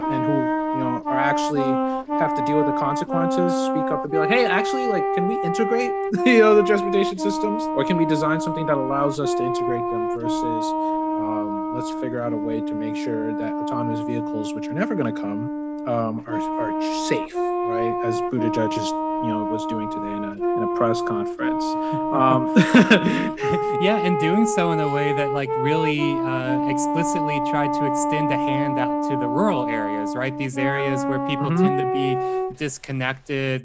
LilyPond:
\new Staff \with { instrumentName = "saxophone" } { \time 4/4 \tempo 4 = 59 dis'4 d'8 c'8 d'4 c'4 | g'2 f'4 dis'4~ | dis'4 f'4 dis'2 | d'1 |
dis'4 f'4 dis'2 | f'4 dis'2 gis'4~ | gis'4 a'8 e'8 d'2~ | d'2 cis'4 fis'4 | }